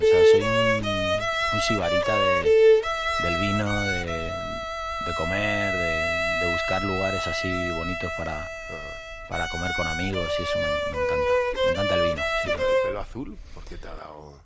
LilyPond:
\new Staff \with { instrumentName = "violin" } { \time 4/4 \tempo 4 = 148 a'4 cis''4 dis''4 e''4~ | e''8 d''8 cis''4 a'4 e''4~ | e''4 fis''4 e''2~ | e''1~ |
e''1~ | e''2. fis''4~ | fis''4 d''2 b'4~ | b'8 c''8 d''4 e''8. d''16 c''4 | }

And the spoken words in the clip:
O sea, soy un, un sibarita de, del vino, de, de comer, de, de buscar lugares así bonitos para, para comer con amigos y eso me, me encanta. Me encanta el vino. sí, y lo sí. del pelo azul, ¿por qué te ha dado?